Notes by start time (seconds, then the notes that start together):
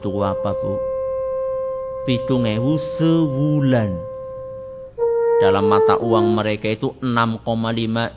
0.00 C5
4.97 A#4
5.59 A4
6.00 F4